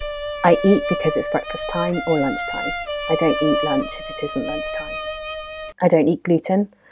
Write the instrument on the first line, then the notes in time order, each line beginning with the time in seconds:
violin
0.00 D5
1.43 D#5
1.93 F5
2.86 D5
3.81 D#5